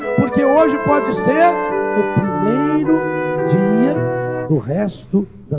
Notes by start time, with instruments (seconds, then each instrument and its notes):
0.00 tuba G#3, trombone B3, horn B4, trumpet E5
0.31 trumpet D5
0.58 tuba A3, trombone E4, horn A4, trumpet C5
0.87 tuba G3
1.11 tuba F#3, trombone D4, trumpet D5
1.43 trumpet C5
1.69 tuba G3, trumpet B4
1.98 horn G4
2.23 tuba D3, horn F#4, trumpet A4
2.81 tuba D#3, trombone B3, trumpet B4
3.37 tuba E3, trumpet G4
3.66 horn E4
3.94 tuba B2, trumpet F#4
4.23 horn D#4